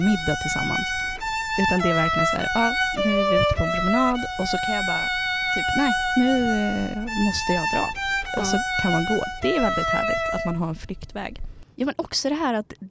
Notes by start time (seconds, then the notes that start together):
0.00 F#5
1.20 A5
1.79 E5
2.39 F#5
2.96 D5
3.56 E5
4.14 F#5
7.06 A5
7.94 G5
8.25 F#5
9.41 E5